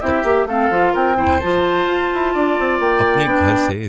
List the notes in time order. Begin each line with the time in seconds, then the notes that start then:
0.00 C4 E4 G4 E5
0.23 A#3 G4
0.45 A3 C4 A4 F5
0.70 F3 F4
0.93 C4 A#4 G5
1.15 E4 C5
1.39 F3 F4 A5
1.86 F4
2.14 E4
2.33 D4 D5
2.59 C4
2.79 A#3 G5
3.25 B3 D4